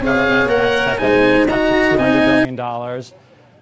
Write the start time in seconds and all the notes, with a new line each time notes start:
0.00 C4 G#4 C#5 F5
0.46 A#3 A#4 F#5
0.97 G#3 D#4 C5 G#5
1.45 D#4 F#4 D#5 A#5
1.98 C4 D#4 G#5